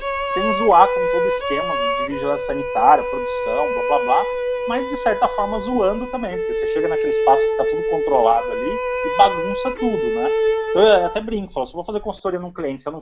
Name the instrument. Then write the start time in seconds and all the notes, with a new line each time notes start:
violin
0.00 C#5
0.73 B4
1.40 C#5
2.10 B4
6.29 A4
8.36 B4
9.77 A4